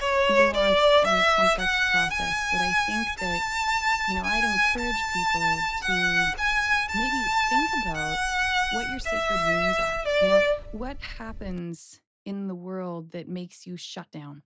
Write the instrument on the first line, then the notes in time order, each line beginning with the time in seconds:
violin
0.00 C#5
0.54 D5
1.04 E5
1.59 F#5
2.10 G#5
3.17 A5
4.23 G#5
4.78 A5
5.81 F#5
6.37 G#5
6.88 A5
7.94 F#5
9.05 E5
10.05 D5